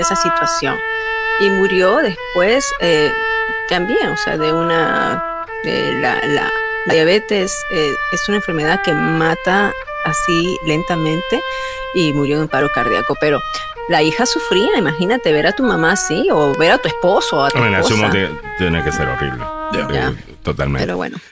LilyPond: \new Staff \with { instrumentName = "oboe" } { \time 4/4 \tempo 4 = 96 e'4 a'2~ a'8 b'8 | cis''8 a'4. gis'4 e'4~ | e'8. a'2. d''16~ | d''4.~ d''16 g'4 c''4 d''16~ |
d''8. c''2.~ c''16 | d''4 dis''4 ais'2~ | ais'8 gis'8 fis'4 b'4 ais'4~ | ais'4. gis'8 g'4 dis'4 | }